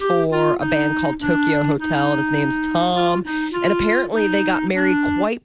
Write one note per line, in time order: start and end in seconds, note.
0.00 0.28 G4
0.29 0.58 F4
0.58 1.17 D#4
1.19 1.78 D4
1.78 2.93 D#4
2.93 3.22 F4
3.24 3.51 D#4
3.51 4.10 F4
4.12 4.71 D#4
4.73 5.29 D4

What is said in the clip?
for a band called Tokyo Hotel, and his name's Tom. And apparently, they got married quite